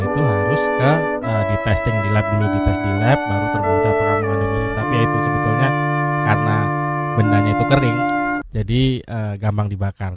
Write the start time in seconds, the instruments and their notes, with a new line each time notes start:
0.00 tuba B3, trombone D4, horn G#4, trumpet D5
1.21 tuba C#4, trombone E4, horn A4, trumpet E5
2.40 tuba D4, trumpet F#5
3.04 trombone D4
3.62 tuba A3, trumpet E5
4.21 trombone C#4, trumpet D5
4.79 tuba D3, trombone F4
7.21 tuba D4, trumpet F5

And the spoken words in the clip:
itu harus ke eh, di testing di lab dulu dites di lab baru terbukti apakah mengandung lilin. Tapi ya itu sebetulnya karena bendanya itu kering jadi eh, gampang dibakar.